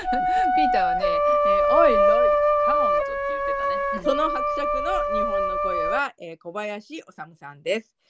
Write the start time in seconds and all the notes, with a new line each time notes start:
0.00 F#5
1.00 D5
2.99 C#5
4.03 D5